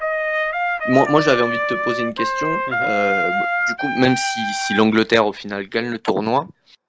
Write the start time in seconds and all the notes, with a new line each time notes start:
0.00 D#5
0.52 F5
0.80 D#5
1.06 D5
2.17 C5
2.70 F5
3.77 G5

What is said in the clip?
moi, moi j'avais envie de te poser une question. Mhm. Euh, du coup, même si, si l'Angleterre, au final, gagne le tournoi,